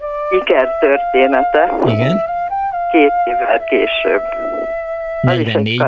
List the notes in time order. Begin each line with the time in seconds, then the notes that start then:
0.00 D5
0.46 E5
0.91 F5
1.84 E5
2.26 F5
2.49 G5
2.72 F5
3.59 E5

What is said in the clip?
ikertörténete Igen. két évvel később. Az is egy 44-ben.